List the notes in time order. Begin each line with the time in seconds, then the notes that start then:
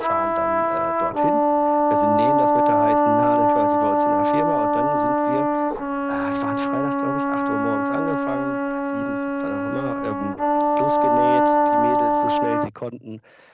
0.00 E4
1.13 D4
5.77 C#4
10.37 D4